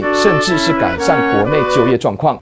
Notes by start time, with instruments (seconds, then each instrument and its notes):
0.00 bassoon D4, clarinet F#4, oboe A4, flute D5
0.47 bassoon C#4, clarinet E4, flute E5
0.76 oboe B4
0.95 bassoon A#3, clarinet C#4, oboe C#5, flute F#5
1.44 bassoon B3, clarinet F#4, oboe B4, flute D5